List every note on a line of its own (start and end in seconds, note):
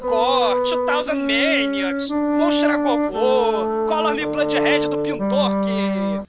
0.00 1.03 B3
1.04 2.08 C#4
2.08 3.11 D4
3.13 4.16 A3
4.18 5.18 D3
5.18 6.21 G3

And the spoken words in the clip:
Gore, 2000 Maniacs, Monster a Gogô, Color Me Bloodhead do pintor que,